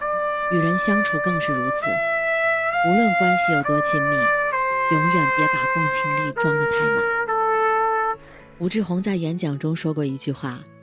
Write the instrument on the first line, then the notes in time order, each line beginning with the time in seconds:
trumpet
0.00 D5
1.81 E5
2.71 F5
3.64 D5
4.52 C5
6.36 A#4
7.27 A4